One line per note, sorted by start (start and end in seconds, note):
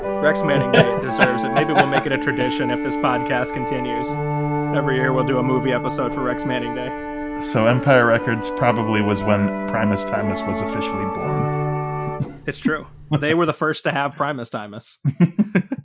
0.00 1.04 G3
0.00 1.02 G4
0.00 1.04 B4
0.00 1.03 D5
1.02 2.05 A3
1.02 2.04 E4
1.02 2.07 C#5
1.02 2.06 G5
2.04 10.18 D4
2.04 4.08 D4
2.04 8.16 A4
2.04 9.18 F#5
4.08 6.11 D3
6.16 7.63 D4
7.63 8.14 C#4
8.16 8.66 B3
8.16 10.20 B4
8.66 9.14 A3
9.14 10.16 G3
9.14 10.70 E5
10.18 11.21 A3
10.18 11.19 C#4
10.18 12.23 A4
10.70 12.23 D5
11.19 12.23 D3
11.19 12.21 F#4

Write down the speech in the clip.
Rex Manning Day deserves it. Maybe we'll make it a tradition if this podcast continues. Every year we'll do a movie episode for Rex Manning Day. so Empire Records probably was when Primus Timus was officially born. It's true. They were the first to have Primus Timus